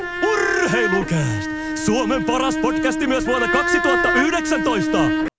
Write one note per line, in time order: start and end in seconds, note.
0.00 1.00 F4
1.03 3.25 D#4
3.25 4.25 F4
4.25 5.25 D#4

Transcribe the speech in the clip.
Urheilukääst! Suomen paras podcasti myös vuonna 2019!